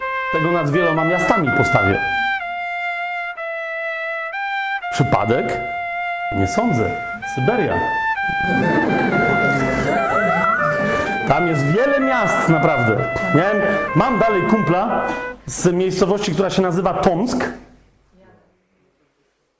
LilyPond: \new Staff \with { instrumentName = "trumpet" } { \time 4/4 \tempo 4 = 125 c''4. d''8 e''4 f''4 | g''4 f''2 e''4~ | e''4 g''4 f''2~ | f''2. g''4 |
a''4 g''4 a''8 g''8 f''4 | e''8 f''16 g''16 e''4 d''4 g''8 f''8 | e''8 d''8 e''4 f''4 e''4 | d''4 c''2 b'4 | }